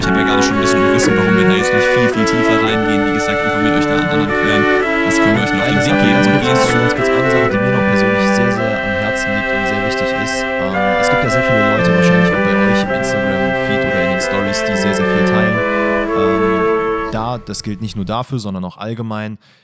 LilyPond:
<<
  \new Staff \with { instrumentName = "trumpet" } { \time 4/4 \tempo 4 = 112 fis'4 cis''2 d''4 | e''4 fis''2. | d''4 e''4 fis''4 g''4 | fis''4 e''4 d''2 |
e''1 | f''4 e''4 d''2 | e''1 | d''2 cis''2 | }
  \new Staff \with { instrumentName = "clarinet" } { \time 4/4 cis'4 fis'4 ais'4 b'4 | a'1~ | a'2. b'4 | a'4 g'8 a'8 b'2 |
c''1 | d''4 c''2 b'4 | c''1~ | c''4 b'4 a'2 | }
  \new Staff \with { instrumentName = "cello" } { \time 4/4 a8 b8 cis'4 fis'2 | e'4 d'2. | fis'4 e'4 d'2 | c'8 d'8 e'8 fis'8 g'2~ |
g'1~ | g'2 a'4 g'4~ | g'2. a'4~ | a'4 e'2. | }
  \new Staff \with { instrumentName = "cello" } { \time 4/4 fis8 gis8 a8 gis8 fis4 b4 | cis'4 d'2 d4 | d'4 cis'4 d'4 g4 | a8 b8 c'4 g2 |
c'1 | b4 c'4 f4 g4 | c2 c'8 b8 a8 g8 | fis4 gis4 a2 | }
>>